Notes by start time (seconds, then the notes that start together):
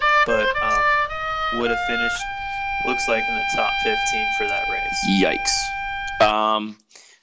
0.00 D5
0.28 C5
0.54 D5
1.09 D#5
1.64 F5
2.19 G5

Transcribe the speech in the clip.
but um, would have finished. Looks like in the top fifteen for that race. Yikes. Um,